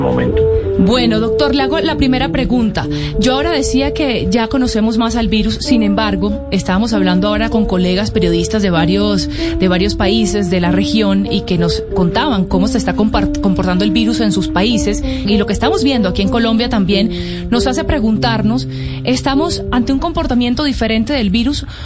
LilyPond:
\new Staff \with { instrumentName = "tuba" } { \time 4/4 \tempo 4 = 96 b8 a8 g8 e8 a8 g8 d8 e8 | fis8 d8 a2.~ | a4 d'4 cis'4 d'4 | ais4 a4 d'4 e'4 |
f'4 d'4 ais8 a8 g4 | c'4 d'4 dis'4. d'8 | c'8 ais8 a8 b8 c'4 f4 | g4 c2 g4 | }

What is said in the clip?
momento. Bueno, doctor, le hago la primera pregunta. Yo ahora decía que ya conocemos más al virus, sin embargo, estábamos hablando ahora con colegas periodistas de varios, de varios países de la región y que nos contaban cómo se está comportando el virus en sus países y lo que estamos viendo aquí en Colombia también nos hace preguntarnos, ¿estamos ante un comportamiento diferente del virus